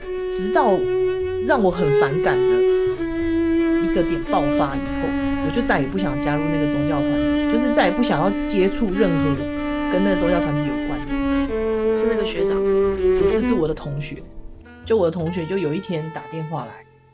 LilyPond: \new Staff \with { instrumentName = "viola" } { \time 4/4 \tempo 4 = 141 fis'1 | gis'4 fis'2 e'4~ | e'2 d'4 cis'4~ | cis'2 d'2~ |
d'1~ | d'4 cis'4 d'2~ | d'2 cis'4 a4~ | a4 g4. fis8 g16 a16 b8 | }